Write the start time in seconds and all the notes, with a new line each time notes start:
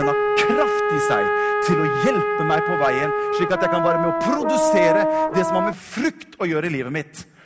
0.00 G#4
3.52 E4
4.43 D#4
5.31 E4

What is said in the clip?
den har kraft i seg til å hjelpe meg på veien, slik at jeg kan være med å produsere det som har med frukt å gjøre i livet mitt.